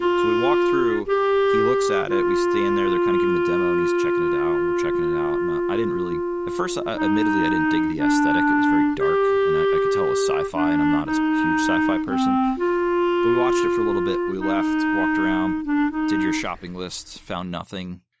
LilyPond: \new Staff \with { instrumentName = "clarinet" } { \time 4/4 \tempo 4 = 117 f'2 g'2 | f'1~ | f'1~ | f'4. dis'2 d'8~ |
d'4. g'2~ g'8~ | g'8 d'4 dis'2 c'8~ | c'8 f'2.~ f'8 | dis'2~ dis'8 d'8 dis'4 | }